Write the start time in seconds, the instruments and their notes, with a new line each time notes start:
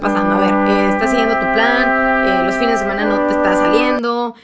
0.00 bassoon G3, clarinet D4, oboe G4, flute B4
1.00 clarinet C4, bassoon C4, flute E5
2.98 bassoon B3, clarinet D4, flute D5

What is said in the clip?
pasando. A ver, eh, estás siguiendo tu plan, eh, los fines de semana no te estás saliendo,